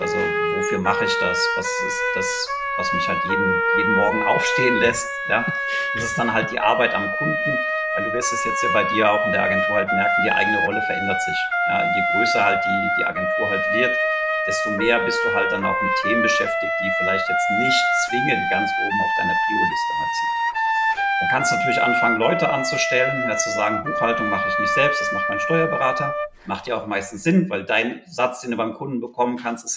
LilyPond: \new Staff \with { instrumentName = "trumpet" } { \time 4/4 \tempo 4 = 73 gis'4 ais'4 b'4 cis''4 | ais'4 b'4 cis''2 | dis''2 cis''4 dis''4 | f''8 gis''8 fis''4 f''2 |
dis''2 ais'4 c''8 d''8 | e''4 f''4 g''4 a''4 | ais''4 a''8 g''8 f''4 e''4~ | e''4 d''2. | }